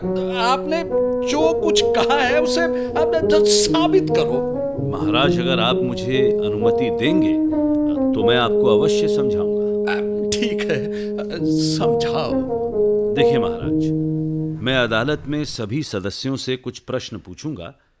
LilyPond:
\new Staff \with { instrumentName = "tuba" } { \time 4/4 \tempo 4 = 132 fis2 b4 ais8 gis8 | ais4 b4. ais8 gis4 | dis4 ais8 b8 cis'8 cis8 dis8 f8~ | f8 fis4 gis4 ais4 dis'8~ |
dis'8 d'4 c'8 ais8 gis4.~ | gis1~ | gis4 dis4 ais4 c'8 ais8 | gis4 ais4 dis2 | }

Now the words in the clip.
आपने जो कुछ कहा है उसे अब साबित करो। महाराज अगर आप मुझे अनुमति देंगे तो मैं आपको अवश्य समझाऊँगा। ठीक है समझाओ। देखिए महाराज मैं अदालत में सभी सदस्यों से कुछ प्रश्न पूछूँगा।